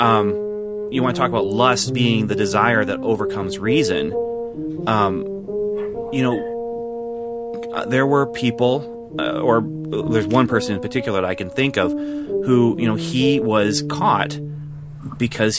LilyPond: \new Staff \with { instrumentName = "tuba" } { \time 4/4 \tempo 4 = 132 gis2 f4 g4 | c4 g4 c'4 g4 | a4 ais4 dis8 f8 g4 | gis4 ais2.~ |
ais1 | dis2 dis'4 b4 | cis'2 d'4 g4 | e4 a4 d2 | }